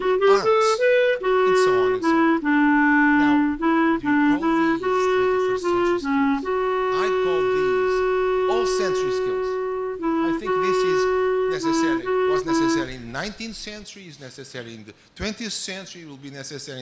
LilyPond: \new Staff \with { instrumentName = "clarinet" } { \time 4/4 \tempo 4 = 150 fis'8 g'8 a'4 b'4 fis'4~ | fis'4 e'4 d'2~ | d'4 e'4 d'4 e'4 | fis'2 f'4 cis'4 |
fis'1~ | fis'1~ | fis'4 e'4 fis'2~ | fis'4 e'4 fis'4 e'4 | }